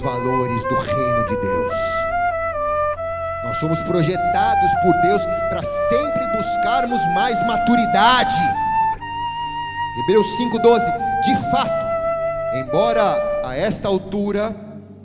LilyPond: \new Staff \with { instrumentName = "flute" } { \time 4/4 \tempo 4 = 142 b'4. c''8 d''4 b'4 | e''4 f''8 e''8 d''4 e''4~ | e''4.~ e''16 f''8 g''4 f''8.~ | f''16 e''4 d''4 e''4 f''8.~ |
f''16 g''4 f''2 g''8.~ | g''16 a''4 ais''2~ ais''8.~ | ais''4 f''4 g''4 f''8 e''8~ | e''2 d''2 | }